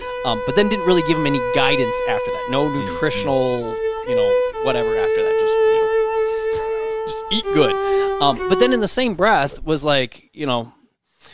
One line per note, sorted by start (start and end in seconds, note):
0.00 3.60 B4
3.60 4.05 A4
4.05 4.52 B4
4.52 7.42 A4
7.42 8.35 G4
8.38 8.84 F#4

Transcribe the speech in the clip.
Um, but then didn't really give him any guidance after that. No nutritional, you know, whatever after that. Just you know, just eat good. Um, but then in the same breath was like, you know,